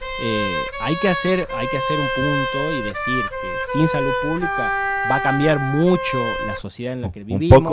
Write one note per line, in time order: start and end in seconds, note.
0.00 0.72 C5
0.72 1.45 C#5
1.48 2.93 C5
2.93 3.30 D5
3.31 3.67 C5
3.67 4.40 B4
4.40 5.85 G4
5.85 6.59 C5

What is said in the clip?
eh, hay, que hacer, hay que hacer un punto y decir que sin salud pública va a cambiar mucho la sociedad en la que un vivimos.